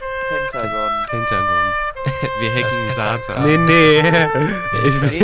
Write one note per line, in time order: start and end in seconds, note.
0.00 0.52 C5
0.52 1.08 E5
1.08 1.92 D5
1.95 3.37 C5
3.40 3.94 D5
3.94 4.50 A4
4.50 5.05 D5